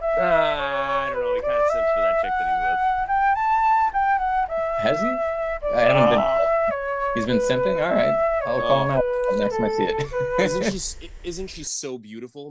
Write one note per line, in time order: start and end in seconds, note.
0.00 0.56 E5
0.57 1.13 C#5
1.13 1.41 B4
1.42 1.69 D5
1.69 2.23 E5
2.23 3.07 F#5
3.07 3.35 G5
3.35 3.90 A5
3.93 4.18 G5
4.18 4.46 F#5
4.48 5.60 E5
5.61 6.17 D5
6.17 6.70 E5
6.70 7.26 C#5
7.28 7.84 B4
7.87 8.40 E5
8.40 8.95 C#5
8.95 9.51 B4
9.51 10.07 A4
10.11 10.67 B4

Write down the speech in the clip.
uh, I don't know. He kind of simps for that chick that he's with. Has he? I haven't been. Ah, He's been simping. All right, I'll oh. call Oh. him out next time I see it. isn't she? Isn't she so beautiful?